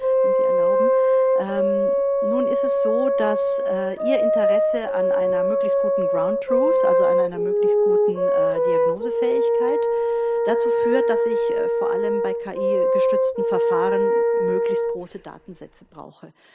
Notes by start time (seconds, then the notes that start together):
0.00 C5
1.46 C#5
3.97 D#5
4.83 C#5
6.46 C5
7.34 G#4
8.14 C#5
8.54 B4
8.99 A#4
12.54 C5
13.35 A#4